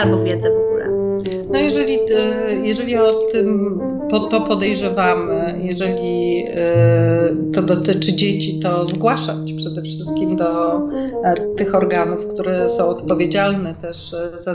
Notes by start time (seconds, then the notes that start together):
0.01 A2
0.41 A3
0.83 G3
1.23 F#3
1.48 G3
1.68 A3
2.13 B3
2.50 C4
2.93 A3
3.34 G3
3.79 C4
3.99 D4
4.22 D#4
4.40 D4
4.64 C4
4.82 A#3
5.02 A3
5.26 G3
5.41 F3
5.83 A#3
6.73 A#2
7.15 D#3
10.06 D#4
10.69 D4
10.92 C4
11.12 A#3
11.33 G#3
11.56 G3
11.72 G#3
12.58 A#3
13.02 D#3